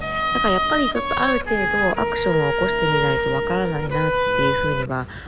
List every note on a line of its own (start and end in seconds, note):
0.00 0.94 D#5
0.94 1.43 C#5
1.46 1.94 G#4
1.95 3.89 A#4
3.90 4.86 B4